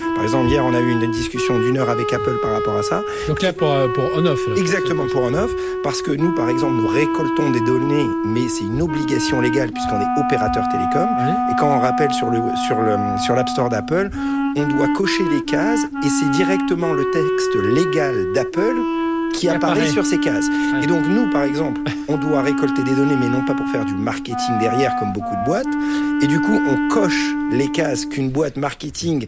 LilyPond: \new Staff \with { instrumentName = "clarinet" } { \time 4/4 \tempo 4 = 68 e'4. fis'8 gis'2 | fis'2. e'4~ | e'2 dis'4 b4~ | b1 |
cis'8 d'8 e'8 d'8 cis'4 fis'4~ | fis'4 e'4 d'2~ | d'4 cis'2~ cis'8 b8~ | b8 ais8 d'2. | }